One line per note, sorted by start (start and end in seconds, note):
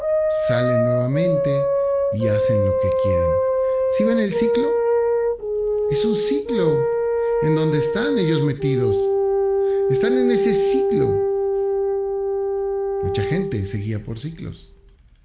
0.00 1.07 D#5
1.11 2.18 C#5
2.19 4.31 C5
4.31 5.38 A#4
5.39 6.45 G#4
6.45 8.58 A#4
8.58 13.94 G4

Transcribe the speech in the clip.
salen nuevamente y hacen lo que quieren. ¿Sí ven el ciclo? Es un ciclo en donde están ellos metidos. Están en ese ciclo. Mucha gente seguía por ciclos.